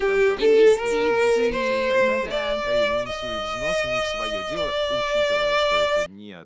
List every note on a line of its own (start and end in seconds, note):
0.00 0.37 G4
0.40 0.77 A4
0.77 1.51 A#4
1.51 2.27 C5
2.30 3.05 D5
3.05 4.56 D#5
4.56 6.06 D5